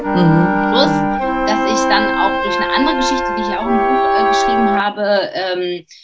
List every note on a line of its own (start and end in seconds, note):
0.00 1.18 G3
0.00 1.20 D4
0.00 1.19 A#4
0.00 2.44 G5
1.18 2.38 C4
1.18 2.42 E4
1.18 3.58 C5
2.43 3.61 F4
2.43 3.63 F4
2.43 3.64 A5
3.58 4.80 E4
3.58 4.80 G4
3.58 4.79 C#5
3.58 4.80 G5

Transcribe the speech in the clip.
Mhm. Plus, dass ich dann auch durch eine andere Geschichte, die ich ja auch im Buch äh, geschrieben habe, ähm,